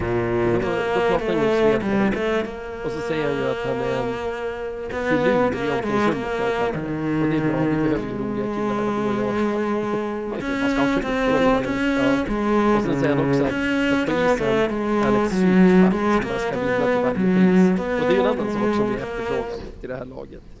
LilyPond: \new Staff \with { instrumentName = "cello" } { \time 4/4 \tempo 4 = 98 ais,4 ais4 a4 g8 a8 | ais1 | b4 ais8 gis8 ais4 dis4~ | dis4 gis2.~ |
gis4 cis'4 c'4 cis'4 | gis4 cis4 cis'4 b8 a8 | gis4 fis4 gis8 ais8 b4 | fis4 b4 gis4 ais4 | }